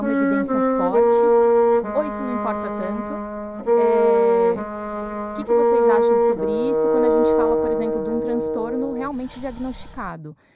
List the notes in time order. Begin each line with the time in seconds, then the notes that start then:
0.00 C#4
0.46 C4
0.91 A#3
1.82 G#3
3.65 A#3
4.55 G#3
5.46 A#3
6.35 D#3